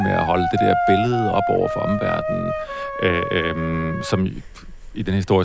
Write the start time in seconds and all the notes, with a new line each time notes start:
0.00 G#5
0.26 F#5
0.54 F5
1.10 F#5
1.32 F5
1.60 D#5
2.66 C#5